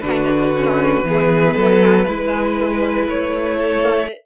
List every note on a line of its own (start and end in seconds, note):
0.00 1.03 D3
0.00 0.53 D4
0.00 1.07 F#4
0.00 3.05 B4
0.56 1.05 C#4
1.03 1.54 E3
1.03 2.07 B3
1.03 1.55 G#4
1.55 2.06 F#3
1.55 2.06 A4
2.06 3.07 G#3
2.06 4.09 E4
2.06 3.56 B4
3.07 4.09 A3
3.07 4.09 C#5
3.56 4.07 A4